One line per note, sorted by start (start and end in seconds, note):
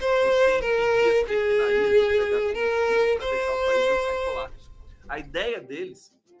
0.00 0.60 C5
0.60 1.24 A#4
1.27 2.54 G#4
2.54 3.17 A#4
3.20 4.48 C5